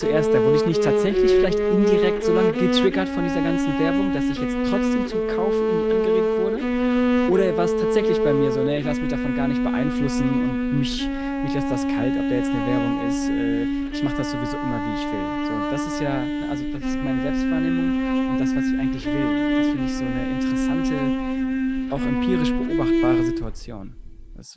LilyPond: \new Staff \with { instrumentName = "viola" } { \time 4/4 \tempo 4 = 82 a4 gis8 fis8 gis4 a8 b8 | cis'2 b4 a4~ | a4 b4 a2 | b2. cis'4~ |
cis'2. d'4~ | d'2. c'4~ | c'2 d'4 c'4~ | c'2 b4 e'4 | }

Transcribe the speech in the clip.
zuerst da? Wurde ich nicht tatsächlich vielleicht indirekt so lange getriggert von dieser ganzen Werbung, dass ich jetzt trotzdem zum Kauf irgendwie angeregt wurde? Oder war es tatsächlich bei mir so, ne, ich lasse mich davon gar nicht beeinflussen und mich, mich lässt das kalt, ob da jetzt eine Werbung ist. Äh, ich mache das sowieso immer, wie ich will. So, und das ist ja, ne, also das ist meine Selbstwahrnehmung und das, was ich eigentlich will. Das finde ich so eine interessante, auch empirisch beobachtbare Situation. Das